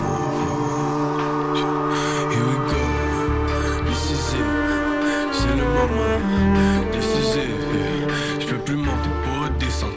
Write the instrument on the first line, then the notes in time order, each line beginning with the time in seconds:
cello
0.00 D3
4.36 D4
5.27 C#4
5.58 B3
5.88 A3
6.20 G3
6.83 A3
7.45 D3